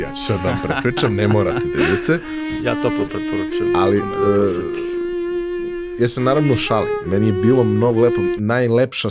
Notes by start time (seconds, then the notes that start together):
0.00 C#4
0.89 F4
2.22 D#4
2.64 D4
3.10 D#4
3.50 F4
3.97 G4
4.39 F4
6.19 D#4
6.65 G#4
7.04 F#4
7.94 F4